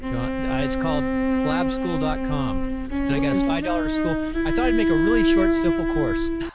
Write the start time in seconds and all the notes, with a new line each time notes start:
0.00 C4
2.89 C#4
3.62 D#4
4.33 E4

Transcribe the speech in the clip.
John. Uh, it's called blabschool.com, and I got a five dollar school. I thought I'd make a really short, simple course.